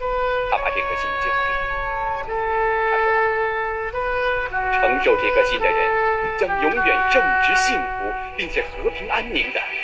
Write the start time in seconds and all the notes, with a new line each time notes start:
0.00 B4
0.56 C#5
2.27 A4
3.93 B4
4.51 F#4
5.06 B4
5.60 A4
6.47 G4
6.75 F#4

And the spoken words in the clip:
他把这颗心交给我。他说：“承受这颗心的人，将永远正直幸福，并且和平安宁的